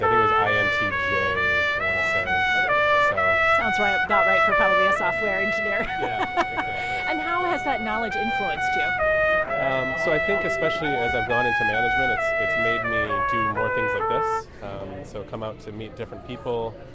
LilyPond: \new Staff \with { instrumentName = "trumpet" } { \time 4/4 \tempo 4 = 133 a'4 d''4 cis''4 d''4 | e''4 fis''4 d''4 e''4 | fis''4 e''4 d''4 e''4~ | e''4 fis''2.~ |
fis''2 g''4 fis''4 | dis''4 e''2. | fis''4 gis''4 fis''4 e''4~ | e''8 d''8 cis''4 b'4 a'4 | }